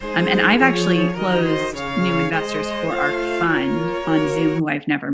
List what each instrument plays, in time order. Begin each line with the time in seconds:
0.00 cello G#3, viola D#4, violin G#4 C5
0.58 cello F3, viola F4, violin C#5
1.13 cello D#3, viola F#4, violin A#4 D#5
1.44 violin C5
1.73 cello C#3, viola G#4, violin C#5 F5
2.31 cello G#3, violin C5 D#5
2.88 cello A3, viola F4, violin F5
3.48 cello A#3, violin A#4 C#5
4.03 viola F#4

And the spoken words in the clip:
Um, and I've actually closed new investors for our fund on Zoom who I've never